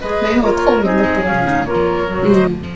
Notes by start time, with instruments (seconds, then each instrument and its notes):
0.00 bassoon G#3, clarinet G#4, oboe B4, flute D#5
0.41 bassoon A#3, clarinet F4, oboe A#4, flute C#5
0.82 bassoon C4, clarinet D#4, oboe G#4, flute D#5
1.22 clarinet C#4, bassoon C#4, flute F5
1.43 clarinet D#4
1.64 bassoon A#3, clarinet F4, oboe A#4, flute C#5
2.08 bassoon F#3, clarinet F#4
2.28 oboe C5, flute D#5